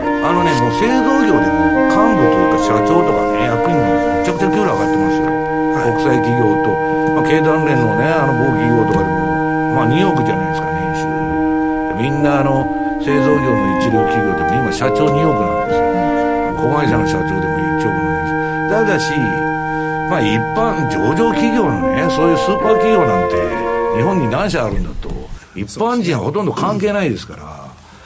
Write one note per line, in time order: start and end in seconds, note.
0.00 0.85 D4
0.00 0.90 F4
0.00 1.73 A#4
0.00 0.88 A#5
0.85 1.28 D#4
0.85 3.47 D#4
0.85 2.59 G5
1.29 1.73 D4
1.73 2.17 C4
1.73 3.47 C5
2.19 2.63 A#3
2.59 3.49 G#3
2.59 4.33 F5
3.47 4.36 A#3
3.47 4.34 D4
3.47 13.07 A#4
4.36 11.29 D#3
4.36 15.67 D#4
4.36 13.04 G5
11.29 12.16 D#4
12.18 13.05 D4
13.04 13.90 C4
13.04 13.91 C5
13.04 13.91 G#5
13.90 14.77 A#3
13.90 14.78 G4
13.90 14.78 G5
14.78 15.64 G#3
14.78 15.67 C5
14.78 16.52 F5
15.64 16.51 A#3
15.64 16.51 D4
15.64 21.77 A#4
16.51 20.86 D#3
16.51 22.60 D#4
16.51 22.61 G5
20.86 21.30 D#4
21.32 21.76 D4
21.77 22.18 C4
21.77 23.49 C5
22.18 22.62 A#3
22.61 23.50 A3
22.61 24.38 F4
22.61 23.26 F5
23.29 23.48 D#5
23.48 24.37 A#3
23.48 24.36 A#4
23.48 24.35 C#5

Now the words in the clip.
あのね、もう製造業でも幹部というか社長とかね、役員がむちゃくちゃ給料上がってますよ。はい、国際企業と、まあ、経団連のね、あの某企業とかでも、まあ2億じゃないですか、年収。みんなあの、製造業の一流企業でも今社長2億なんですよ。うん、子会社の社長でも1億の年収。だだし、まあ一般、上場企業のね、そういうスーパー企業なんて、日本に何社あるんだと、一般人はほとんど関係ないですから、